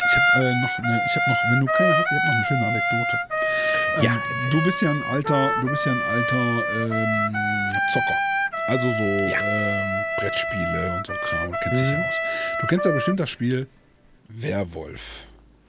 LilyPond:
\new Staff \with { instrumentName = "trumpet" } { \time 4/4 \tempo 4 = 146 f''4 fis''4 f''2 | dis''4 fis''4 f''2 | dis''4.~ dis''16 cis''2~ cis''16~ | cis''8. a'4 d''2~ d''16~ |
d''8. e''4 fis''4 g''4~ g''16~ | g''8. e''2.~ e''16~ | e''2. d''4 | e''2. d''4 | }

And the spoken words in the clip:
Ich habe äh, noch eine, ich habe noch, wenn du keine hast, ich habe noch eine schöne Anekdote. Ja, Ähm, erzähl. du bist ja ein alter, du bist ja ein alter ähm, Zocker. Also so Ja. ähm, Brettspiele und so Kram und kennst dich Mhm. ja aus. Du kennst ja bestimmt das Spiel Werwolf.